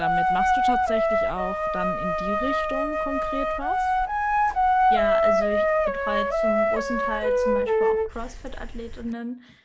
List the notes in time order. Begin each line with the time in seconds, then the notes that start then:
0.00 F#5
0.86 E5
1.36 D#5
3.61 F#5
4.06 G#5
4.53 F#5
4.96 E5
5.41 D#5
5.86 C#5
6.31 E5
6.76 C#5
7.22 B4
7.65 A4